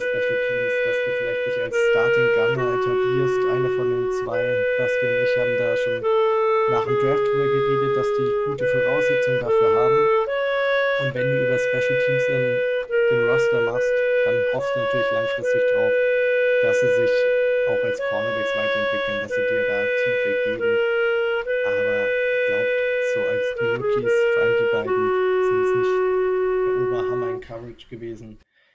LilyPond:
\new Staff \with { instrumentName = "clarinet" } { \time 4/4 \tempo 4 = 70 b'2 ais'4 fis'4~ | fis'4 b'2 a'4 | gis'2 b'4 a'4 | cis''4 b'2 ais'4 |
b'4 cis''4 b'2~ | b'4 cis''4. b'4. | ais'4 b'2~ b'8 ais'16 gis'16 | ais'4 fis'2. | }